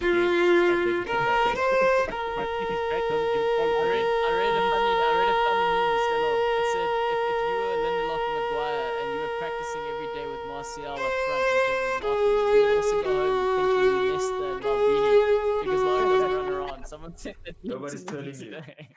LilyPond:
\new Staff \with { instrumentName = "violin" } { \time 4/4 \tempo 4 = 115 f'2 ais'4 c''4 | ais'1~ | ais'1~ | ais'1~ |
ais'1~ | ais'4 c''2 gis'4~ | gis'4 fis'2. | gis'2 fis'2 | }